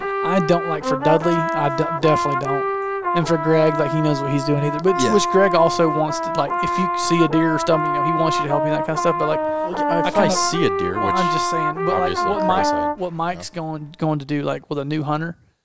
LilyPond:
\new Staff \with { instrumentName = "trombone" } { \time 4/4 \tempo 4 = 148 g'2 c'8 d'8 e'4~ | e'4 f'4 g'4. f'8 | e'1 | f'2. e'4 |
f'2 e'4 f'4~ | f'4 dis'4 f'4 dis'4 | d'4 dis'8 f'8 g'4 f'4~ | f'4 g'4 f'8 dis'8 d'4 | }